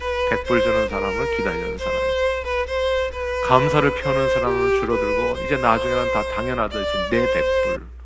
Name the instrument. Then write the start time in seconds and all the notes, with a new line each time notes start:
violin
0.00 B4
0.44 C5
0.88 A#4
1.78 C5
2.44 B4
2.66 C5
3.12 B4
4.01 C5
4.45 G4
4.90 B4
5.34 C5
6.71 D5
7.11 C5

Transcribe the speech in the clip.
백불 주는 사람을 기다리는 사람이. 감사를 표하는 사람은 줄어들고 이제 나중에는 다 당연하듯이 내 백불